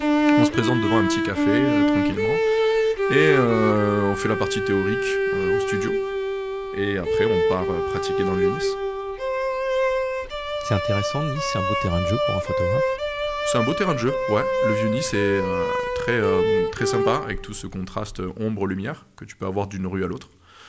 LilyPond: \new Staff \with { instrumentName = "violin" } { \time 4/4 \tempo 4 = 111 d'4 e'4. d'4. | a'4. g'4 fis'8 g'4~ | g'1~ | g'4 a'4 g'2~ |
g'4 c''2 d''4~ | d''4 cis''4 d''4 c''4 | d''2 c''2 | b'2 a'4 g'4 | }